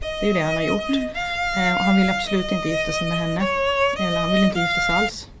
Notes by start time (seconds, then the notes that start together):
0.02 D#5
1.13 F5
2.26 D#5
3.39 C#5
3.96 D#5
4.54 F5